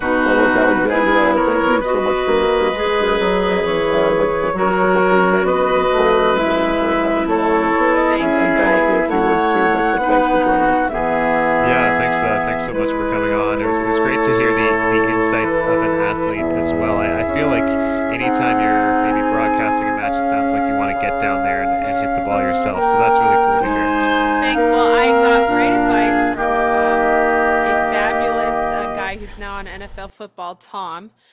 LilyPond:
<<
  \new Staff \with { instrumentName = "flute" } { \time 4/4 \tempo 4 = 66 b'4. cis''8 dis''2 | cis''2 dis''4 e''4 | cis''8. dis''16 e''4 fis''2 | e''2 b'4 cis''4~ |
cis''4 b'4 e''2 | fis''4 gis''4 f''2~ | f''4 g''4 gis''4 f''4~ | f''4 dis''2. | }
  \new Staff \with { instrumentName = "oboe" } { \time 4/4 fis'4 gis'8 ais'8 b'2~ | b'4 ais'4 b'2 | a'4 gis'4 cis''4 b'8 fis'8 | gis'2 b'4 a'4~ |
a'2 gis'2~ | gis'1~ | gis'4 ais'4 c''4 ais'4~ | ais'8 gis'8 g'2. | }
  \new Staff \with { instrumentName = "clarinet" } { \time 4/4 dis'4 e'4 fis'4 gis'4~ | gis'4 fis'2 e'4~ | e'2. dis'4 | b2 e'2~ |
e'1 | dis'2 cis'2~ | cis'2 dis'4. c'8 | d'4 ais2. | }
  \new Staff \with { instrumentName = "bassoon" } { \time 4/4 b,4 b4. ais8 gis8 fis8 | e4 fis4 b8 a8 gis4 | a8 b8 cis'8 b8 a4 b4 | e2 gis4 a4 |
a,4 e4 e,4 cis'4 | c'2 cis'4 cis4 | cis'8 c'8 ais4 gis4 ais4 | ais,4 dis2. | }
>>